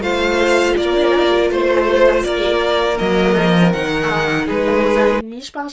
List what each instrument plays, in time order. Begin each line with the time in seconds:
0.00 cello A3, viola F4, violin C5 F5
0.76 cello A#3, violin A#4 D5
1.50 cello A3, violin C5
2.23 cello A#3, violin A#4 D5
2.95 cello F#3, viola A#3, violin D#5
3.37 cello F3
3.72 cello D#3, viola D#4, violin F#5
4.45 cello G#3, violin G#4 B4